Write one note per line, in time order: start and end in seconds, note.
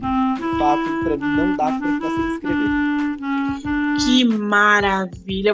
0.01 0.39 C4
0.39 1.18 E4
1.18 1.58 D4
1.59 1.79 C4
1.79 1.99 D4
1.99 2.39 E4
2.41 3.18 D4
3.18 3.58 C#4
3.62 4.21 D4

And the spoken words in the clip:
De fato, para mim não dá para ficar sem escrever. Que maravilha!